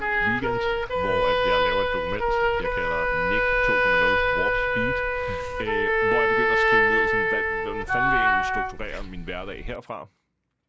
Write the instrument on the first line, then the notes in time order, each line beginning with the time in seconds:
oboe
0.00 G#4
0.42 A#4
0.89 B4
2.19 A#4
2.63 B4
5.65 A4
7.88 F#4